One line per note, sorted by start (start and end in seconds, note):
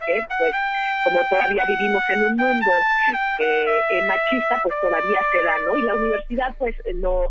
0.00 0.26 E5
0.29 0.52 F#5
0.52 1.57 G5
1.57 2.35 F#5
2.37 2.61 G5
2.61 3.13 A5
3.13 3.39 G5
3.40 3.66 F#5
3.66 4.69 E5
4.69 6.26 D5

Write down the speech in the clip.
que, pues, como todavía vivimos en un mundo eh, machista, pues todavía se da, ¿no? Y la universidad, pues, no,